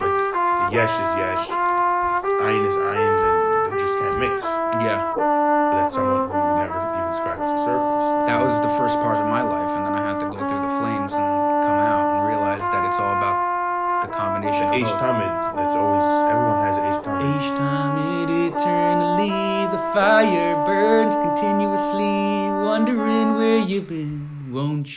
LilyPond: \new Staff \with { instrumentName = "trombone" } { \time 4/4 \tempo 4 = 81 g'8 f'8 e'4 f'4 g'4 | a'4 g'4 e'4 d'4 | c'8 d'8 e'4 d'2~ | d'2 cis'4 d'4~ |
d'4 f'2 e'8 d'8 | e'4 d'2 cis'4~ | cis'4 d'4 e'4 d'4~ | d'2. cis'4 | }